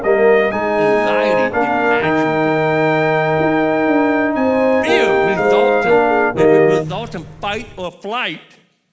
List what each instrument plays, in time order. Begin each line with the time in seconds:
0.00 tuba G3, trombone A#3, horn A#4, trumpet D#5
0.51 tuba G#3, trombone D#4, horn G#4, trumpet G#5
1.03 horn C5
1.51 tuba A#3, trombone D4, horn A#4, trumpet F5
2.00 tuba D#3, trombone D#4, trumpet G5
3.40 tuba D#4
3.87 tuba D4
4.35 tuba C4, horn C5, trumpet G#5
4.86 tuba A#3, horn G4, trumpet G5
5.36 tuba G#3, horn C5, trumpet F5
5.84 tuba A#3, trombone D4, horn A#4
6.07 horn G#4
6.34 tuba D#3, trombone A#3, horn G4, trumpet D#5